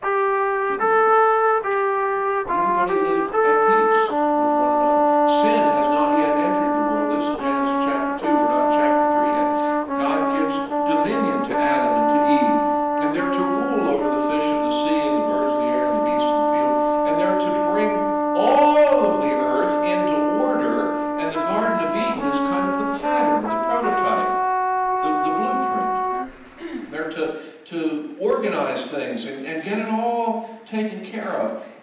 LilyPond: \new Staff \with { instrumentName = "trombone" } { \time 4/4 \tempo 4 = 73 g'4 a'4 g'4 f'8 g'8 | a'4 d'2.~ | d'4 cis'4 d'2 | cis'4 d'8 cis'8 d'2 |
cis'4 d'2.~ | d'1~ | d'2 e'4 cis'4 | d'8 e'8 fis'2. | }